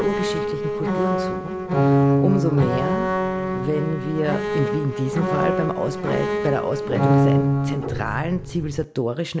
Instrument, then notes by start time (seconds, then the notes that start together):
double bass
0.00 G#3
0.87 F#3
1.72 C#3
2.60 F#3
4.30 G#3
5.19 F#3
6.09 G#3
6.97 C#3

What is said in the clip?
urgeschichtlichen Kulturen zu. Umso mehr, wenn wir in, wie in diesem Fall beim Ausbreit, bei der Ausbreitung dieser zentralen zivilisatorischen